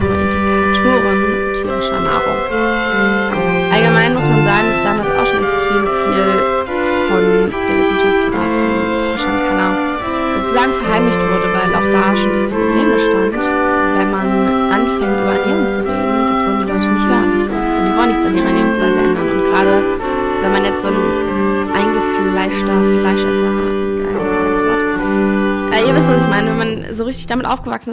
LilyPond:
<<
  \new Staff \with { instrumentName = "oboe" } { \time 4/4 \tempo 4 = 72 d''2 e''4 f''4 | g''4 a''4 g''8 f''8 e''4 | f''4 g''4 f''2 | e''4 d''2 c''4 |
d''4 e''4 f''4 e''4 | d''4 e''4 c''4 b'4 | a'4 b'8 c''8 a'4 b'4~ | b'4 d''4 b'4 c''4 | }
  \new Staff \with { instrumentName = "viola" } { \time 4/4 b'2 c''2~ | c''4 f''8 e''8 d''4. c''8 | b'8 a'8 g'4 c''4 d''4~ | d''8 c''4. b'4 a'4 |
g'1~ | g'8 f'8 e'4. fis'8 g'4 | d'1~ | d'4 a'4 g'2 | }
  \new Staff \with { instrumentName = "clarinet" } { \time 4/4 g'2. a'4 | g'4 f'4 g'2 | f'4 e'2 d'4 | e'8 g'8 a'4 g'8 f'8 e'4 |
d'4 c'4 g4 c'4 | d'4 b4 c'8 d'8 e'4 | fis'4 g'4 fis'4 g'4~ | g'4 d'2 c'4 | }
  \new Staff \with { instrumentName = "double bass" } { \time 4/4 g2 c'8 b8 a8 g8 | f8 e8 d8 c'8 b8 gis8 c'4 | d'4 e'4 a4 b4 | c'4 f4 g4 a4 |
b4 c'4 b4 c'4 | g4 gis4 a4 e'8 d'8 | c'8 b8 a8 g8 d'4 g4~ | g4 fis4 g4 e4 | }
>>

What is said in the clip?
nur Indikatoren tierischer Nahrung. Allgemein muss man sagen, dass damals auch schon extrem viel von der Wissenschaft oder von Forschern, keine Ahnung, sozusagen verheimlicht wurde, weil auch da schon dieses Problem bestand, wenn man anfängt, über Ernährung zu reden, das wollen die Leute nicht hören. So, die wollen nichts an ihrer Ernährungsweise ändern. Und gerade wenn man jetzt so ein eingefleischter Fleischesser, geil, geiles Wort, äh, ihr wisst, was ich meine, wenn man so richtig damit aufgewachsen